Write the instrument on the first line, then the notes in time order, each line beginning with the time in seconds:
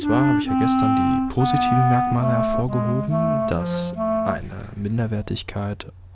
clarinet
0.00 D4
0.43 C4
1.35 B3
2.18 A3
2.65 G#3
3.08 A3
3.52 F3
3.94 A3